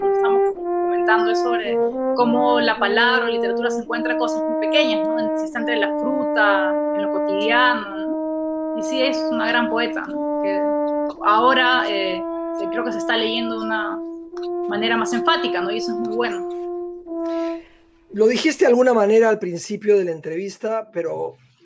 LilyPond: \new Staff \with { instrumentName = "horn" } { \time 4/4 \tempo 4 = 109 g'4 f'2 ais8 c'8 | d'4 ais2 dis'4~ | dis'2 d'2~ | d'2~ d'16 dis'4.~ dis'16~ |
dis'2~ dis'16 d'4.~ d'16~ | d'16 e'2.~ e'8.~ | e'2 f'2~ | f'2. e'4 | }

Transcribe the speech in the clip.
Como estamos comentando, es sobre cómo la palabra o literatura se encuentra cosas muy pequeñas, ¿no? Si está entre la fruta, en lo cotidiano, ¿no? Y sí, es una gran poeta, ¿no? Que ahora eh, creo que se está leyendo de una manera más enfática, ¿no? Y eso es muy bueno. Lo dijiste de alguna manera al principio de la entrevista, pero